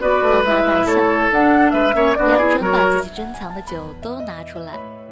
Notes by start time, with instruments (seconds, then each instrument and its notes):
0.00 bassoon B3, clarinet F#4, oboe B4, flute D5
0.21 bassoon A3
0.42 bassoon G#3, clarinet E4, flute E5
0.85 bassoon A3, oboe A4, flute C#5
1.31 bassoon D4, clarinet D4, flute F#5
1.71 bassoon G#3, oboe B4, flute E5
1.92 bassoon A#3, clarinet C#4, oboe C#5
2.14 bassoon B3, clarinet D4, oboe F#4, flute D5
2.37 clarinet E4, oboe G#4
2.59 bassoon F#3, clarinet F#4, oboe A#4, flute C#5